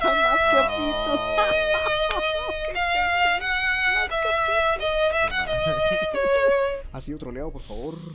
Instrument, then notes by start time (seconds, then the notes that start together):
violin
0.00 E5
0.68 D#5
2.74 F5
3.40 F#5
4.10 E5
4.79 D#5
5.12 E5
5.30 F#5
5.46 D#5
6.14 C#5